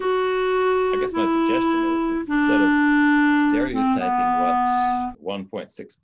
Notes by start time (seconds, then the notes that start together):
0.00 F#4
1.11 E4
2.27 D4
3.71 C4
3.97 B3